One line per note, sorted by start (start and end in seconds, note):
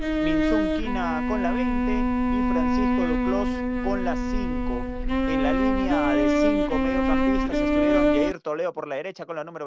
0.00 0.81 D#4
0.84 5.07 B3
5.07 5.89 C4
5.89 6.69 D4
6.69 7.50 C4
7.51 8.31 D4